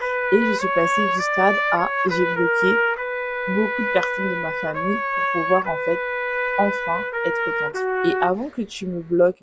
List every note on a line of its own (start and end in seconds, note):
0.00 0.59 B4
0.59 1.18 C#5
1.18 1.78 D5
1.78 2.07 C#5
2.10 2.36 B4
2.36 2.95 A#4
2.97 4.74 B4
4.74 5.63 C#5
5.65 7.12 B4
7.12 7.72 A#4
7.74 8.33 F#4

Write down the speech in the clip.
Et je suis passée du stade à j'ai bloqué beaucoup de personnes de ma famille pour pouvoir en fait enfin être authentique. Et avant que tu me bloques